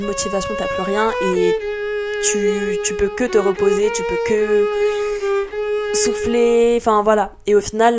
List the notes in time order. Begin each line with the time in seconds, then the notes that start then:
0.00 C#5
1.08 B4
1.34 A4
1.59 G#4
3.27 F#4
3.56 G#4
3.82 A#4
4.38 G#4
5.20 G4
5.50 G#4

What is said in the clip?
de motivation, t'as plus rien et tu, tu peux que te reposer, tu peux que souffler, enfin voilà. Et au final,